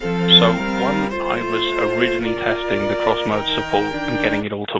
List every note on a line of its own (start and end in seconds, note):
0.00 0.56 F3
0.00 1.11 C4
0.00 0.55 A4
0.00 1.10 F5
0.55 1.12 G3
0.55 1.09 A#4
1.09 2.23 A3
1.09 3.33 F4
1.09 2.20 C5
1.09 2.21 C5
2.20 3.32 A#3
2.20 4.42 A#4
2.20 3.31 D5
3.31 4.43 D#3
3.31 3.89 D#4
3.31 4.42 G5
3.91 4.43 D4